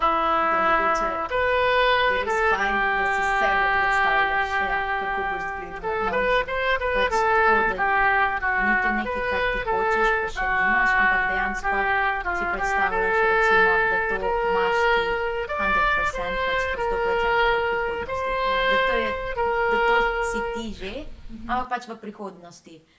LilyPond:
\new Staff \with { instrumentName = "oboe" } { \time 4/4 \tempo 4 = 93 e'2 b'4. a'8 | g'1~ | g'4 a'8 b'8 c''8 b'8 a'4 | g'4 fis'4 b'4 a'4 |
fis'2 g'4 f'8 g'8 | a'2 ais'2 | d''4 c''4 ais'2 | c''2 ais'2 | }